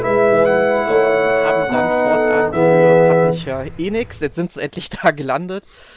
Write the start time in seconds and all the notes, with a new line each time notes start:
0.00 G#3 E4 B4 E5
0.44 F#5
0.86 A3 C#5
1.68 B3 D#4 B4
2.10 A4
2.51 E3 B3 G#4 E5